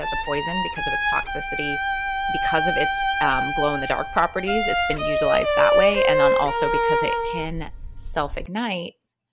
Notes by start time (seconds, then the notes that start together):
0.00 A5
0.25 A#5
0.75 G#5
1.25 G5
4.46 F5
4.98 D#5
5.44 D5
5.94 C5
6.46 A#4